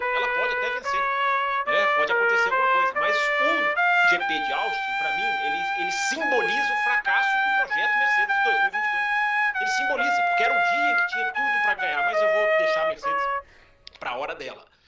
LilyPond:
\new Staff \with { instrumentName = "trumpet" } { \time 4/4 \tempo 4 = 143 b'2 cis''2 | d''4 ais'4 c''4 d''4~ | d''4 f''4 g''2~ | g''2~ g''8. gis''4~ gis''16~ |
gis''8. g''4. gis''4. g''16~ | g''8. gis''2 fis''4 f''16~ | f''2~ f''8 fis''8 gis''4 | fis''8 f''8 dis''2 cis''4 | }